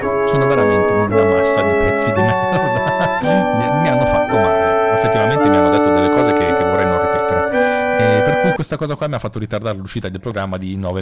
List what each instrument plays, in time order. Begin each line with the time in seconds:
0.00 tuba C#4, trombone E4, horn G#4, trumpet C#5
0.53 tuba B3, trombone D#4
1.07 tuba A3, trombone C#4, horn C#5, trumpet E5
1.60 tuba G#3
2.15 tuba F#3, trombone F#4, trumpet A5
2.69 trombone E4
3.20 tuba B3, trombone D4, horn D5, trumpet G5
4.28 tuba C#4, trombone A4, horn E5
5.35 tuba D4, horn D5, trumpet F#5
6.47 tuba C#4
7.51 tuba B3, trombone B4, trumpet G5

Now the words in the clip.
sono veramente una massa di pezzi di merda. mi hanno fatto male. Effettivamente mi hanno detto delle cose che, che vorrei non ripetere. E per cui questa cosa qua mi ha fatto ritardare l'uscita del programma di nove